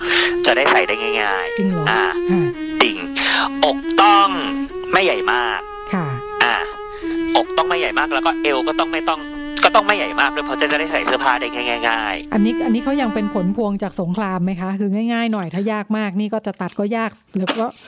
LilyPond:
\new Staff \with { instrumentName = "viola" } { \time 4/4 \tempo 4 = 141 f'4. fis'8 gis'4 ais'4 | gis'8 fis'8 f'4 dis'4 cis'4~ | cis'4 e'4 cis'4 fis'4~ | fis'4 gis'2.~ |
gis'8 e'4 fis'4 e'4.~ | e'4. d'2~ d'8~ | d'1~ | d'4 e'4 d'2 | }